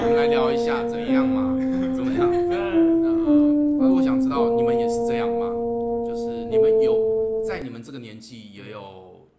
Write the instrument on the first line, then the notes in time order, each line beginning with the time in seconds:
tuba
0.00 A#3
1.07 C4
2.16 F4
2.70 E4
3.24 D4
3.78 C4
4.35 A#3
6.50 A3